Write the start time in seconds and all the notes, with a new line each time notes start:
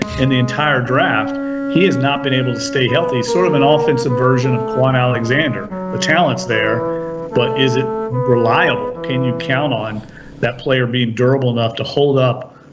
0.00 G#3
0.82 C#4
2.86 B3
3.25 A#3
4.06 B3
4.42 A3
4.87 G#3
5.69 F#3
6.48 E3
7.30 A3
8.10 B3
8.94 E3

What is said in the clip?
in the entire draft. He has not been able to stay healthy. He's sort of an offensive version of Kwon Alexander. The talent's there, but is it reliable? Can you count on that player being durable enough to hold up